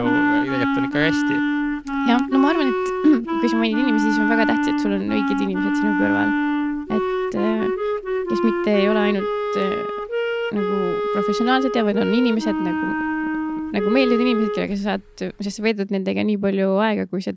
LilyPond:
\new Staff \with { instrumentName = "clarinet" } { \time 4/4 \tempo 4 = 131 d'4 cis'4 d'2 | cis'4 fis'2 e'4 | d'2. cis'4 | d'2. fis'4 |
f'8 fis'8 gis'8 fis'8 f'4 fis'4 | gis'2 ais'4 gis'4~ | gis'2 ais'4 dis'4~ | dis'2 gis'2 | }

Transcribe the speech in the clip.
ju, tegelikult on ikka hästi. jah, no ma arvan, et kui sa mainid inimesi, siis on väga tähtis, et sul on õiged inimesed sinu kõrval. et äh, kes mitte ei ole ainult äh, nagu professionaalsed ja, vaid on inimesed nagu, nagu meeldivad inimesed, kellega sa saad, sest sa veedad nendega nii palju aega, kui sa